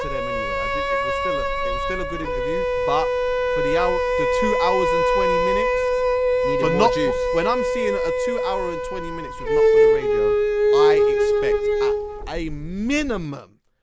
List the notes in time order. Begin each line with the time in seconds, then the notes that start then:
0.00 C#5
2.23 B4
9.45 A4
9.99 G#4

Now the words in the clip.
to them anyway. I did. It was still a, it was still a good interview, but for the hour, the two hours and twenty minutes, needed for more not juice. when I'm seeing a two hour and twenty minutes with not for the radio, I expect at a minimum,